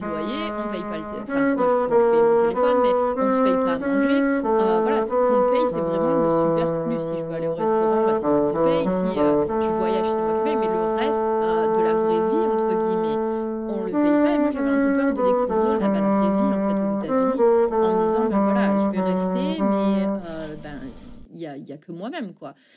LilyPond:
\new Staff \with { instrumentName = "bassoon" } { \time 4/4 \tempo 4 = 95 gis2 cis'8 b8 ais4 | b4 c'4 cis'4 a4 | b4 e2. | a4 d8 e8 fis8 d8 a4~ |
a1~ | a2 d'4 cis'4 | b8 a8 g2 c'8 ais8 | a4 g4 fis4 g4 | }